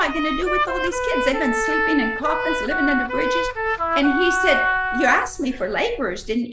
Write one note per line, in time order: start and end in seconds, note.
0.00 0.44 D#5
0.45 0.67 D5
0.67 0.89 C5
0.91 1.33 B4
1.33 2.22 A4
2.23 2.68 B4
2.68 3.09 F#4
3.09 3.53 B4
3.55 3.77 A4
3.78 4.00 E4
4.02 5.35 F#4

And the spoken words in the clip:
i going to do with all these kids? They've been sleeping in coffins living under bridges. And he said you asked me for laborers didn't